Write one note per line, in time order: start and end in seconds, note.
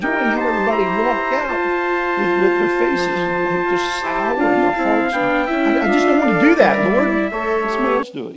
0.00 0.69 D#4
0.00 1.47 G4
0.00 0.36 A#4
0.00 0.37 G5
0.36 4.39 C5
0.36 0.71 A5
0.69 1.42 E4
0.69 1.44 A#5
1.46 2.93 F4
1.46 4.01 F4
1.46 5.11 A5
2.93 3.64 F3
3.64 4.00 F4
4.01 4.36 E4
4.01 4.37 G4
4.36 4.72 D4
4.36 4.74 F4
4.36 5.46 F5
4.75 5.12 C4
4.75 5.11 E4
5.11 5.48 B3
5.11 5.47 D4
5.11 5.82 G5
5.46 5.85 C#4
5.46 5.84 E4
5.46 6.19 E5
5.82 6.59 D4
5.82 6.21 F4
5.82 6.56 F5
6.21 6.56 A4
6.21 7.30 D5
6.56 7.31 G3
6.56 6.93 A#4
6.56 8.03 E5
6.96 7.31 E4
7.31 8.03 A3
7.31 7.68 A4
7.31 8.03 C#5
7.70 8.03 G4